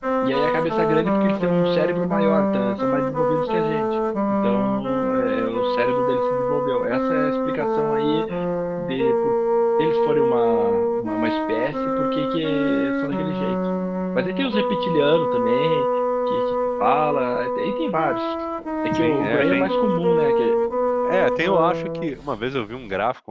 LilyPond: \new Staff \with { instrumentName = "bassoon" } { \time 4/4 \tempo 4 = 87 c'8 b8 a8 g8 f4 g4 | c'8 b8 a4 g4 c'4 | b2 c'4 a4 | f4 ais2. |
dis'4 c'4 cis'4 fis4~ | fis4 b2.~ | b2 e'4 dis'4 | cis'8 b8 ais4 b4 e4 | }